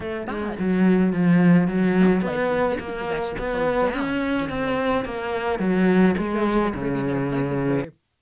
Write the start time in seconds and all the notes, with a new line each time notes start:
0.00 A3
0.28 G#3
0.59 F#3
1.12 F3
1.67 F#3
2.21 B3
2.79 A#3
3.38 B3
3.93 C#4
4.49 C4
5.05 A#3
5.59 F#3
6.17 G#3
6.74 C#3